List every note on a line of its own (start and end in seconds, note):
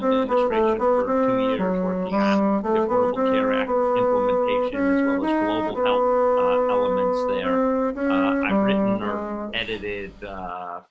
0.00 0.26 C4
0.27 0.49 B3
0.49 0.75 A3
0.78 1.04 B3
1.06 1.58 C4
1.58 2.10 F#3
2.10 2.62 G3
2.62 2.87 A3
2.87 3.13 B3
3.14 3.66 C4
3.66 4.70 B3
4.71 5.21 C#4
5.21 5.73 D#4
5.74 7.41 B3
7.41 7.94 C4
7.94 8.46 C#4
8.48 8.99 G3
8.99 9.51 G#3